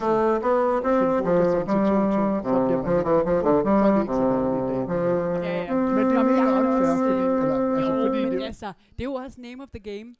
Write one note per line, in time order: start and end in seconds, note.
0.00 0.41 A3
0.41 0.82 B3
0.82 1.23 C4
1.24 1.64 F3
1.66 2.42 G3
2.42 2.83 C3
2.85 3.03 F3
3.03 3.23 E3
3.24 3.43 F3
3.43 3.63 D3
3.64 4.04 G3
4.05 4.86 C3
4.87 5.66 F3
5.66 8.50 C4